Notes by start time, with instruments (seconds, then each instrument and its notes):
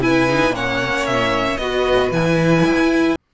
0.00 cello E4, viola E4, violin B4 G#5
0.28 viola D#4
0.52 cello A#3, viola C#4, violin C#5 F#5
1.06 violin E5
1.57 cello B3, viola F#4, violin B4 D#5
2.11 cello E3, viola E4, violin G#5
2.65 cello E4